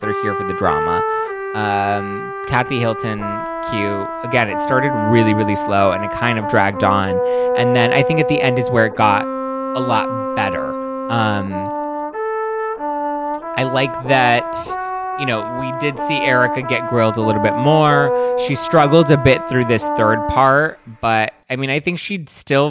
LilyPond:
\new Staff \with { instrumentName = "trombone" } { \time 4/4 \tempo 4 = 94 g'4 a'4 g'2~ | g'4 e'2 d'4~ | d'4 e'4 d'8 c'8 b4~ | b2 c'2~ |
c'2 d'4 a'4 | d'4 e'4 d'8 e'8 fis'4 | e'4 d'4 e'4 d'4 | b4 e'2 d'4 | }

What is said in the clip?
They're here for the drama. Um, Kathy Hilton Q again, it started really, really slow and it kind of dragged on. And then I think at the end is where it got a lot better. Um, I like that, you know, we did see Erika get grilled a little bit more. She struggled a bit through this third part, but I mean, I think she'd still